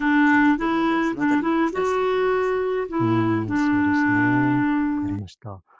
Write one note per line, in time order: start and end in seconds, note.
0.00 0.57 D4
0.57 1.15 E4
1.16 1.41 D4
1.41 1.70 E4
1.72 2.87 F#4
2.88 3.46 E4
3.46 5.19 D4